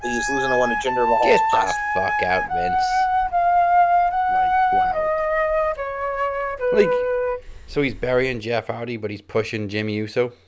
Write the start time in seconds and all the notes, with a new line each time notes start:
0.00 G#5
0.85 A5
1.65 G#5
2.48 F#5
3.30 F5
4.10 F#5
4.92 D#5
5.76 C#5
6.58 B4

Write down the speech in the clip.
He's losing to one of Jinder Mahal's Get the past- fuck out, Vince. Like wow. Like, so he's burying Jeff Hardy, but he's pushing Jimmy Uso.